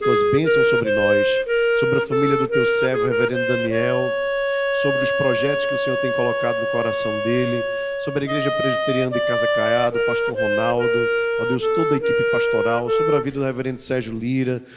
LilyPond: \new Staff \with { instrumentName = "clarinet" } { \time 4/4 \tempo 4 = 145 gis'4 ais'4 c''4. ais'8~ | ais'4 a'4 ais'4 gis'8 ais'8 | c''4 cis''2.~ | cis''1~ |
cis''1 | dis''2 d''2 | ais'4 c''4 ais'2 | a'4 ais'2 a'4 | }